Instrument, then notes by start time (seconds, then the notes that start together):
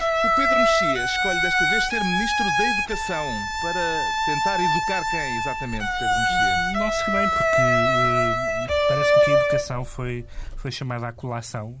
violin
0.00 E5
0.95 F#5
1.90 G#5
2.89 A5
5.79 F#5
6.74 E5
8.68 D5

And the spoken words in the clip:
O Pedro Mexia escolhe desta vez ser Ministro da Educação para tentar educar quem exatamente, Pedro Mexia? Não sei bem, porque uh, parece-me que a educação foi, foi chamada à colação.